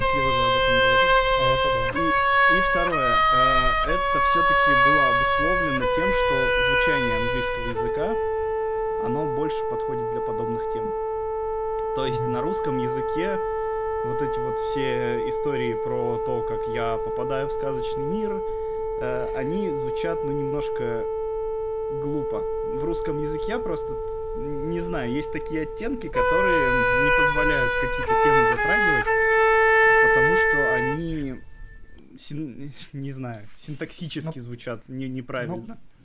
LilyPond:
\new Staff \with { instrumentName = "oboe" } { \time 4/4 \tempo 4 = 62 c''2 cis''4 dis''4 | cis''2 b'2 | a'1~ | a'1~ |
a'1~ | a'1~ | a'2. b'4~ | b'4 a'8 gis'8 a'2 | }